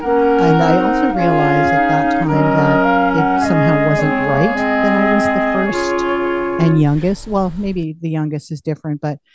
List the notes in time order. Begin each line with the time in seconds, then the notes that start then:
0.00 A#3 C#4 A#4 F#5
0.57 C4 D#4
1.12 C#4 F4 G#4 F5
1.71 D#4
2.27 F#3 C#4 A#4 D#5
2.83 F5
3.15 F#5
3.40 G#3 G#4 D#5
3.98 C4 C#5
4.28 A#3
4.54 C4 D#5
5.64 C#3 F4 C#5